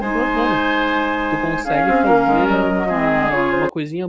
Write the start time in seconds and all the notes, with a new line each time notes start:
0.00 G#3 D#4 C5 G#5
1.64 C#4 G#4 F5
1.88 C4
2.04 A#3 A#4
2.26 G#3
2.48 F#3 D#5
2.88 G#3 C4 G#4
3.30 C#3 F4 C#5
3.50 C5